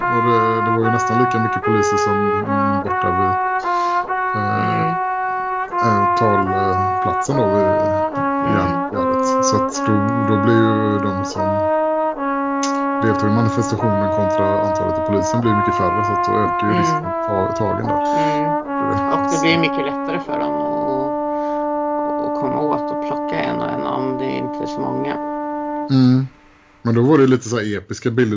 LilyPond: \new Staff \with { instrumentName = "trombone" } { \time 4/4 \tempo 4 = 74 f'4 fis'4 gis'4 cis'8 fis'8~ | fis'8 f'8 fis'2 f'4 | fis'4 dis'4 cis'4 c'4 | cis'2 dis'4 cis'4~ |
cis'4 dis'2 f'4~ | f'4 e'4 d'4 cis'4~ | cis'4 d'2.~ | d'1 | }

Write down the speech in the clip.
Och det, det var ju nästan lika mycket poliser som borta vid eh, Mm. Eh, talplatsen då Mm. järngärdet. Så att då, då blir ju de som deltog i manifestationen kontra antalet i polisen blir mycket färre så att då ökar ju Mm. risken att ta tagen där. Mm. Och det blir mycket lättare för dem att, att komma åt och plocka en och en om det inte är så många. Mm. Men då var det lite så här episka bilder.